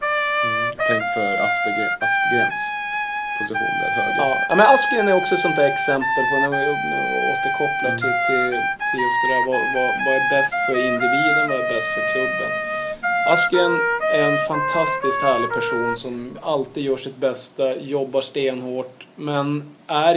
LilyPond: \new Staff \with { instrumentName = "trumpet" } { \time 4/4 \tempo 4 = 120 d''4. dis''8 f''2 | g''4 gis''2 g''4~ | g''4 gis''4 g''2 | a''4 g''2. |
f''4 g''8 gis''8 ais''4 gis''8 g''8 | gis''4 f''8 dis''8 f''4 dis''4~ | dis''2 f''4 ais'4 | dis''4 c''4 cis''4 ais'4 | }